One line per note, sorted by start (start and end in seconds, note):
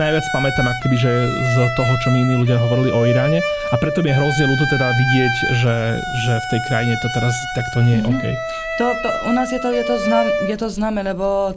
0.00 0.81 F#5
0.81 2.43 E5
2.45 4.07 D5
4.07 5.66 G5
5.66 8.10 F#5
8.10 9.71 E5
9.71 10.53 D5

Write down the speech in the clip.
najviac pamätám, ako keby, že z toho, čo mi iní ľudia hovorili o Iráne. A preto mi je hrozne ľúto teda vidieť, že, že v tej krajine to teraz takto nie je mm-hmm. OK. To, to, u nás je to, je, to znam, je to známe, lebo